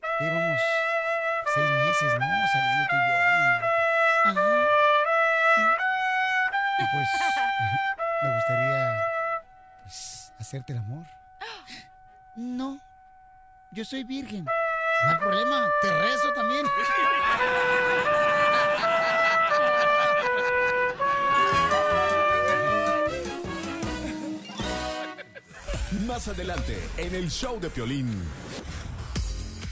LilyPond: \new Staff \with { instrumentName = "trumpet" } { \time 4/4 \tempo 4 = 83 e''2 d''4 g''4 | f''4 e''4 d''4 e''4 | fis''4 g''2 e''4~ | e''4 fis''2.~ |
fis''1 | e''4 d''2 cis''4 | b'4 d''4 e''4 d''4 | b'4 cis''4 d''2 | }